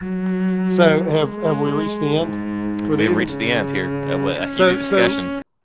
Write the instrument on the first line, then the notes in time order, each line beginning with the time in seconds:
cello
0.01 F#3
1.09 G#3
2.18 G#2
3.27 C#3
4.37 C#4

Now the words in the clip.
So have have we reached the end for the We've evening? reached the end here. Uh, a So- heated so- discussion.